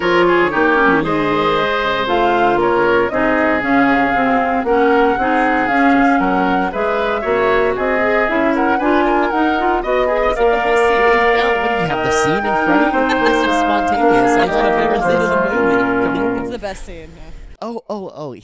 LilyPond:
<<
  \new Staff \with { instrumentName = "flute" } { \time 4/4 \tempo 4 = 116 cis''2 dis''2 | f''4 cis''4 dis''4 f''4~ | f''4 fis''2 f''4 | fis''4 e''2 dis''4 |
e''8 fis''8 gis''4 fis''4 dis''4 | f''2. g''4~ | g''2 f''2 | dis''4 c''4 ais'2 | }
  \new Staff \with { instrumentName = "oboe" } { \time 4/4 ais'8 gis'8 g'4 c''2~ | c''4 ais'4 gis'2~ | gis'4 ais'4 gis'2 | ais'4 b'4 cis''4 gis'4~ |
gis'8 ais'8 b'8 ais'4. dis''8 gis'16 dis''16 | d''2. dis''4 | ais'4 c''2 ais'8 gis'8 | g'4 f'2. | }
  \new Staff \with { instrumentName = "clarinet" } { \time 4/4 f'4 dis'8 cis'8 gis'2 | f'2 dis'4 cis'4 | c'4 cis'4 dis'4 cis'4~ | cis'4 gis'4 fis'4. gis'8 |
e'4 f'4 dis'8 f'8 fis'8 gis'8 | ais'1 | dis'2. d'4 | ais4. a8 cis'2 | }
  \new Staff \with { instrumentName = "bassoon" } { \time 4/4 f4 ais4 gis2 | a4 ais4 c'4 cis'4 | c'4 ais4 c'4 cis'4 | fis4 gis4 ais4 c'4 |
cis'4 d'4 dis'4 b4 | ais2. dis4 | dis'8 d'8 c'8 ais8 gis4 ais4 | dis4 f4 ais,2 | }
>>